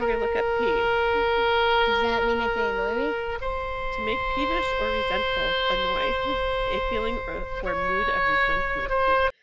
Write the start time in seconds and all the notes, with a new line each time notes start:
0.00 A#4
3.41 C5
7.64 C#5
8.89 C5